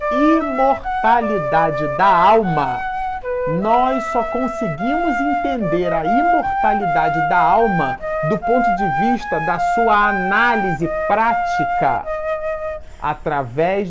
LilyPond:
\new Staff \with { instrumentName = "flute" } { \time 4/4 \tempo 4 = 150 d''4 e''4 fis''4 d''4~ | d''4 e''4 fis''2 | b'4 e''2. | f''2 d''8 dis''8 f''4 |
g''4 f''2 g''4 | dis''4 f''4 g''4 gis''4 | f''4 g''2 dis''4 | f''2 dis''2 | }